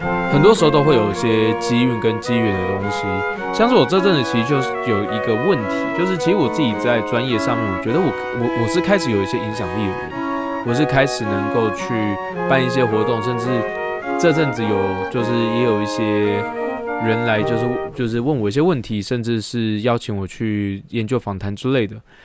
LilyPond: <<
  \new Staff \with { instrumentName = "trumpet" } { \time 4/4 \tempo 4 = 107 f''4 c''4 cis''2 | dis''4 f''4 fis''4 gis''4 | fis''8 e''8 dis''4 e''4 fis''4~ | fis''4 e''4 fis''4 gis''4~ |
gis''2 ais''4 gis''4~ | gis''4 ais''4 gis''4 cis''4 | dis''4 f''4 g''4 gis''4~ | gis''4 f''8 dis''8 f''4 dis''4 | }
  \new Staff \with { instrumentName = "saxophone" } { \time 4/4 a'8 ais'8 c''8 a'8 ais'2 | b'2 ais'4 cis''4~ | cis''4. b'4 ais'8 b'4 | c''4 cis''4 b'2~ |
b'2 cis''4 dis''4 | cis''2 c''4 ais'4 | c''8 ais'8 gis'4 ais'4 c''4~ | c''4 ais'2. | }
  \new Staff \with { instrumentName = "saxophone" } { \time 4/4 c'4 f'2. | fis'4 gis'4 cis'4 e'4 | fis'2 e'4 dis'4~ | dis'4 e'4 fis'4 e'4~ |
e'4 fis'4 e'4 fis'4 | f'4 fis'4 gis'4. fis'8~ | fis'4 f'8 dis'8 cis'4 dis'4~ | dis'4. d'16 c'16 d'4 g'4 | }
  \new Staff \with { instrumentName = "double bass" } { \time 4/4 f8 g8 a8 f8 ais2 | b8 ais8 gis4 fis4 cis'8 b8 | ais4 b4 cis'4 b8 a8 | gis4 cis'4 dis'4 e'4~ |
e'4 dis'4 cis'4 b4 | cis'4 fis4 f4 ais4 | gis4 cis'8 c'8 ais4 gis4~ | gis4 ais2 dis4 | }
>>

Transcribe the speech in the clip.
很多时候都会有一些机运跟机缘的东西，像是我这阵子其实就是有一个问题，就是其实我自己在专业上面，我觉得我我我是开始有一些影响力的人，我是开始能够去办一些活动，甚至这阵子有就是也有一些人来就是就是问我一些问题，甚至是邀请我去研究访谈之类的。